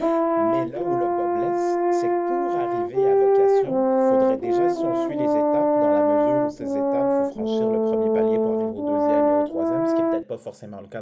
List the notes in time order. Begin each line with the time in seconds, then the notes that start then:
0.00 E4
0.75 F4
2.93 G4
3.65 C4
4.41 F4
4.75 E4
5.09 D4
6.59 C#4
7.35 A3
8.76 D4
9.48 E4